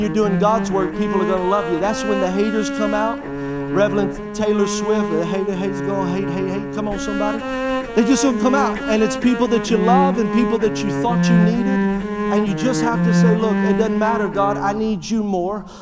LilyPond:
\new Staff \with { instrumentName = "cello" } { \time 4/4 \tempo 4 = 130 dis8 f8 g8 dis8 gis4 ais4 | c'4 cis'2 cis4~ | cis4 gis2. | cis2. cis'4 |
c'4 ais4 gis4 cis'8 c'8 | ais8 gis8 fis4 gis4 cis4 | f4 g4 gis4 dis4 | f4 g4 gis4 cis4 | }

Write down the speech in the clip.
you're doing God's work, people are going to love you. That's when the haters come out. Reverend Taylor Swift, the hater hates going to hate, hate, hate. Come on, somebody. They just don't come out. And it's people that you love and people that you thought you needed and you just have to say, Look, it doesn't matter, God, I need you more.